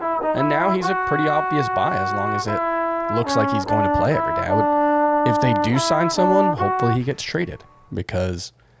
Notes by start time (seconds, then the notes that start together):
0.00 E4
0.22 D#4
0.37 E4
0.81 F#4
2.47 E4
3.24 C#4
3.67 D4
4.09 E4
4.47 D4
5.75 E4
6.15 D4
6.58 F#4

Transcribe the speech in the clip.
And now he's a pretty obvious buy as long as it looks like he's going to play every day. I would, if they do sign someone, hopefully he gets traded because